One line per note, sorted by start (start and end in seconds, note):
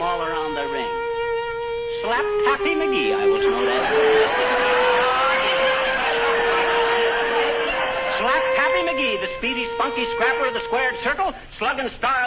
0.00 2.14 A#4
2.15 2.58 G#4
2.58 3.86 G4
3.89 4.29 A4
4.29 5.15 B4
5.16 5.99 C5
5.99 7.70 A#4
7.70 9.42 C5
9.44 11.15 A#4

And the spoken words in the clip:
all around the ring. Slap Pappy McGee, I was known as. Slap Happy McGee, the speedy, spunky scrapper of the squared circle, slug and star